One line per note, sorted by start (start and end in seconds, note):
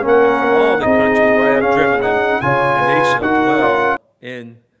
0.00 0.83 A#3
0.00 0.79 C#4
0.00 0.83 A#4
0.07 0.82 F#5
0.79 1.62 C4
0.79 1.58 D#4
0.79 2.42 G#4
0.79 1.61 D#5
1.59 1.98 C#4
1.59 2.41 C#4
1.59 2.00 F5
2.01 2.42 D#4
2.01 2.41 F#5
2.41 3.20 C#3
2.41 3.21 F4
2.41 2.78 C#5
2.41 3.20 G#5
2.78 3.18 B4
3.19 3.59 D#4
3.19 3.60 F#4
3.19 3.97 A#4
3.19 3.97 F#5
3.59 3.97 C#4
3.59 3.97 F4